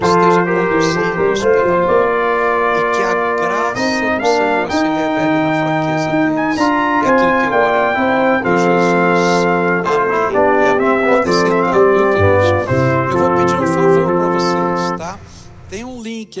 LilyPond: <<
  \new Staff \with { instrumentName = "trumpet" } { \time 4/4 \tempo 4 = 128 c''1 | d''1 | dis''4 f''4 g''2~ | g''4. gis''8 ais''4 gis''4 |
g''2 f''2~ | f''4 c''4 d''4 e''4 | d''8 e''16 f''16 d''2 c''4 | a'4 g'4 a'2 | }
  \new Staff \with { instrumentName = "horn" } { \time 4/4 a'4 ais'4 a'8 ais'8 c''4~ | c''8 ais'2.~ ais'8~ | ais'1~ | ais'2. c''4 |
d''4 c''4 a'2~ | a'2 g'2 | a'4 g'4. f'8 e'4 | f'4 g'4 f'2 | }
  \new Staff \with { instrumentName = "trombone" } { \time 4/4 f'4 g'2 f'4~ | f'1 | dis'4 d'4 dis'2~ | dis'2 f'2~ |
f'4 e'4 c'2~ | c'4 f'8 e'8 d'4 c'8 b8 | c'2 b4 c'4~ | c'1 | }
  \new Staff \with { instrumentName = "tuba" } { \time 4/4 f4. e8 f8 g8 a8 f8 | ais1 | c'4 ais4 dis'4 dis4~ | dis4 dis'4 d'4 c'4 |
ais4 c'4 f2~ | f4 a4 b4 c'4 | f4 g4 g,4 c4 | f4 e4 f2 | }
>>